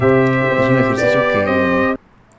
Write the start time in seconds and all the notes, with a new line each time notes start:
0.00 C3 G4 C5 E5
0.50 C4
0.96 B3 D5
1.45 C4 C5 D#5